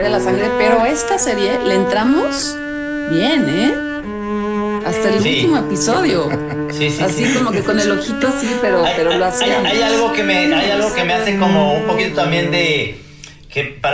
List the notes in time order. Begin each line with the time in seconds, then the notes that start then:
0.01 B2
0.39 B3
0.81 A#3
1.19 B3
2.01 C#4
2.42 D4
4.03 G#3
4.81 A3
5.25 D3
7.63 D4
8.07 C#4
8.45 B3
8.87 A#3
9.29 B3
9.68 C#4
10.05 D4
10.67 C#4
10.89 B3
11.08 A3
11.28 G3
11.68 A3
12.08 D3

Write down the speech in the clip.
y a la sangre, pero esta serie le entramos bien, ¿eh? Hasta el último episodio. Sí, sí, así como que con el ojito así, pero, pero lo hacíamos. Hay, algo que me, hay algo que me hace como un poquito también de, que